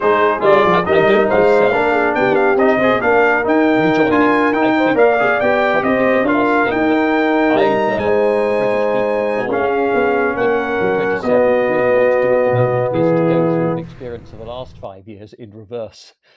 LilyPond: <<
  \new Staff \with { instrumentName = "trumpet" } { \time 4/4 \tempo 4 = 139 c''4 d''4 dis''4 f''4~ | f''4 g''8 f''8 dis''4 f''4 | g''4. gis''4 g''4 f''8~ | f''8 g''4 dis''4 f''4 g''8~ |
g''4. ais''4 gis''4.~ | gis''2 f''2 | fis''2 dis''2~ | dis''2 gis'2 | }
  \new Staff \with { instrumentName = "horn" } { \time 4/4 gis'2 ais'4 c''4 | ais'8 gis'8 g'4. c''8 ais'4~ | ais'2. c''8 d''8~ | d''4. c''4 ais'4.~ |
ais'2~ ais'8 c''4.~ | c''2 gis'2 | ais'2 fis'2~ | fis'2 e'2 | }
  \new Staff \with { instrumentName = "trombone" } { \time 4/4 dis'4 f'4 dis'2 | d'2 dis'8 gis'8 d'4 | dis'4. f'4 dis'4 ais'8 | gis'8 g'2 f'4 dis'8~ |
dis'1~ | dis'2 cis'2~ | cis'2 b2~ | b1 | }
  \new Staff \with { instrumentName = "tuba" } { \time 4/4 gis4 g8 f8 g4 gis4 | ais4 b4 c'4 ais4 | dis'4. d'4 dis'4 ais8~ | ais8 b4 c'4 d'4 dis'8~ |
dis'4. g4 gis4.~ | gis2 cis'4 b4 | ais4 fis4 b2~ | b4 b,4 e2 | }
>>